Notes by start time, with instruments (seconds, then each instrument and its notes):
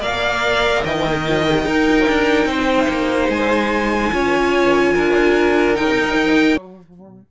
0.00 cello A#3, viola A#4, violin D5 F5
0.84 cello D#3, violin D#5 G5
1.65 cello D#4, viola D#4, violin A#4
2.07 cello D4
2.45 cello C4, violin C5
2.87 cello A#3
3.28 cello G#3, violin G#5
4.11 cello C#4, viola F4, violin C#5
4.93 cello D4, violin A#4
5.75 viola D#4, cello D#4, violin G5